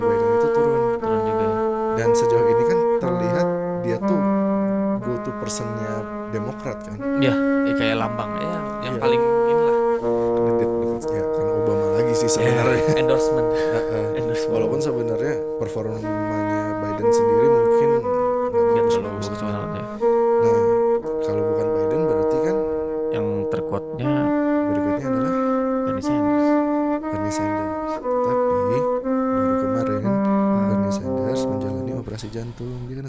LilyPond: \new Staff \with { instrumentName = "bassoon" } { \time 4/4 \tempo 4 = 60 ais4 a4 ais4 f4 | g4 gis2 cis'4 | gis4 ais4 ais,4 dis4~ | dis1 |
dis'4 ais4 b8 ais8 gis4 | ais4 dis2. | d'4 c'4 d'4 dis'4 | b4 c'4 g4 c4 | }